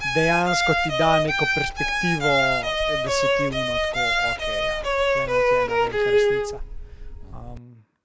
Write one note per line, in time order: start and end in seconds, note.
0.00 0.44 G#5
0.46 0.89 F5
0.89 1.27 D#5
1.27 1.71 G5
1.76 2.20 G#5
2.20 2.62 F5
2.62 3.06 D#5
3.06 3.50 C#5
3.52 3.93 D#5
3.93 4.37 F5
4.39 4.83 D#5
4.83 5.27 C#5
5.27 5.68 B4
5.68 5.90 A#4
5.91 6.57 G#4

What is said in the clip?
dejansko ti da neko perspektivo, da si ti uno, tako, ok, ja, klenot je ena velika resnica. Um,